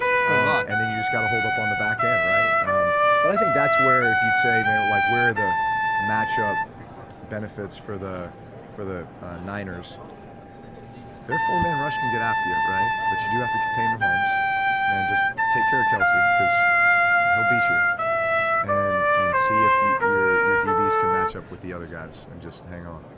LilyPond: \new Staff \with { instrumentName = "trumpet" } { \time 4/4 \tempo 4 = 90 b'4 fis''2 e''4 | d''4 e''4 fis''4 g''4 | a''2 g''2~ | g''1~ |
g''4 a''2.~ | a''4 g''2 a''4 | f''2. e''4 | d''4 c''4 ais'4 a'4 | }